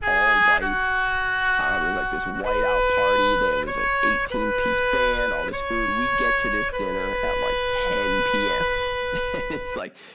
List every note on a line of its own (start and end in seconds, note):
0.01 0.60 G#4
0.60 2.44 F#4
2.44 3.66 B4
3.66 4.27 C#5
4.30 5.52 B4
5.52 6.72 C#5
6.72 9.78 B4